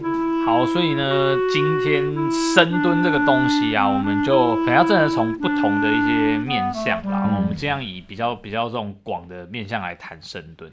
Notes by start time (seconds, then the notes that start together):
0.00 E4
1.06 F#4
2.12 E4
2.69 D4
3.76 C4
4.02 D4
4.29 E4
5.38 D4
6.46 B3
6.73 A3
7.01 G3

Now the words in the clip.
好，所以呢，今天深蹲这个东西啊，我们就可能要真的从不同的一些面向啦。嗯、我们这样以比较比较这种广的面向来谈深蹲。